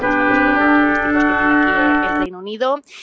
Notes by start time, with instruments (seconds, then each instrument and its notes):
0.00 tuba B3, clarinet D4, oboe G4, trumpet B4
0.30 tuba C4
0.54 tuba D4, trumpet A4
1.13 oboe F#4